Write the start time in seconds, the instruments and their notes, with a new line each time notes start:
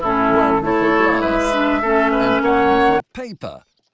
0.00 bassoon A2, clarinet C#4, oboe E4, flute A4
0.61 bassoon A3, clarinet E4, oboe A4, flute C#5
1.21 bassoon G#3, oboe B4, flute E5
1.51 clarinet D4
1.81 bassoon A3, clarinet C#4, oboe A4
2.11 oboe B4
2.40 bassoon A#3, oboe C#5, flute F#5